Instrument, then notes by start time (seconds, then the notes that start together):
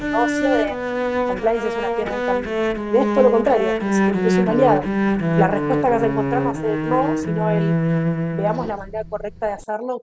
cello
0.00 D4
0.68 B3
1.37 A#3
2.08 B3
2.44 A3
2.75 G#3
3.49 A3
3.81 G3
4.13 F#3
4.47 D3
4.85 G3
5.20 E3
5.51 D3
5.87 C#3
6.54 D#3
7.24 E3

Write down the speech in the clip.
negocio de compliance es una piedra en el camino. es todo lo contrario, es, es, un aliado. La respuesta que vas a encontrar no va a ser el no, sino el veamos la manera correcta de hacerlo,